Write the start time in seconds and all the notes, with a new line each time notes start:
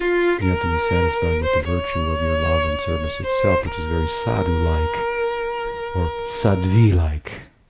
0.00 F4
0.40 A#4
1.42 C5
1.65 C#5
3.23 C5
3.65 A#4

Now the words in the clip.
You have to be satisfied with the virtue of your love and service itself, which is very sadhu-like, or sadvi-like,